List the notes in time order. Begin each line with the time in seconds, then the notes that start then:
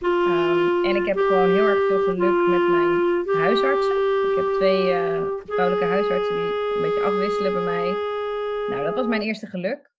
0.01 F4
1.14 G4
2.17 F4
3.24 G4
5.47 G#4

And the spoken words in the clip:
Ehm, en ik heb gewoon heel erg veel geluk met mijn huisartsen. Ik heb twee uh, vrouwelijke huisartsen die een beetje afwisselen bij mij. Nou, dat was mijn eerste geluk.